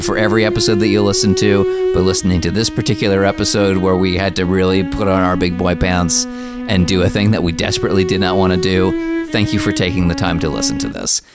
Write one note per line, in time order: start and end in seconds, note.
0.00 1.09 F4
1.09 2.18 F#4
2.18 4.36 D#4
4.38 5.47 C#4
5.48 7.63 B3
7.63 8.72 F#4
8.74 9.28 E4
9.28 9.82 D#4
9.85 10.92 C#4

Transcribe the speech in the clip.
for every episode that you listen to, but listening to this particular episode where we had to really put on our big boy pants and do a thing that we desperately did not want to do. Thank you for taking the time to listen to this.